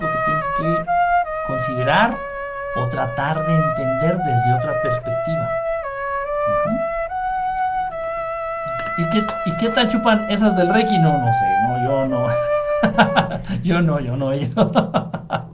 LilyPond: \new Staff \with { instrumentName = "flute" } { \time 4/4 \tempo 4 = 144 dis''4 cis''8 dis''8 f''4 dis''4~ | dis''4 cis''2. | dis''4 e''4 fis''4 dis''4 | e''2 cis''4 d''4 |
e''4 fis''2 e''4~ | e''1~ | e''4 fis''2 g''4 | fis''8 e''8 d''2 cis''4 | }